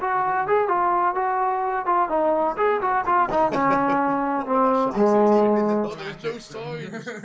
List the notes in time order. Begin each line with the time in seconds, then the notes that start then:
0.00 F#4
0.47 G#4
0.68 F4
1.15 F#4
1.86 F4
2.09 D#4
2.57 G#4
2.81 F#4
3.05 F4
3.30 D#4
3.51 C#4
4.46 C4
4.96 G#3